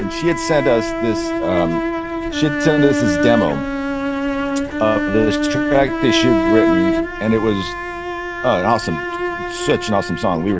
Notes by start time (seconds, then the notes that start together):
0.00 E4
2.31 D4
3.51 C#4
4.71 D4
5.86 E4
7.03 F4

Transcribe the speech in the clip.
and she had sent us this um she had sent us this demo of this track that she had written and it was uh, an awesome such an awesome song. We were